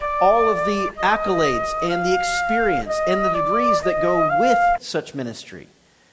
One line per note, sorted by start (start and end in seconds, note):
0.00 0.92 D5
0.95 1.88 D#5
1.88 2.83 F5
2.86 3.33 D#5
3.33 3.81 D5
3.81 4.29 D#5
4.29 4.77 F5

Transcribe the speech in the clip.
all of the accolades and the experience and the degrees that go with such ministry.